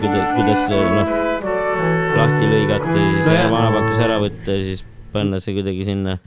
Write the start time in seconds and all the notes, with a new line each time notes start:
0.00 D4 A4 F#5
0.33 B4
0.69 A3 E4 C#5 E5
1.06 G#3 B4
1.41 F#3 F#4 A4 D5
1.75 E3 C#5
2.10 D3 B4
2.82 E3 E4 G#4
3.51 A2 A4 C#5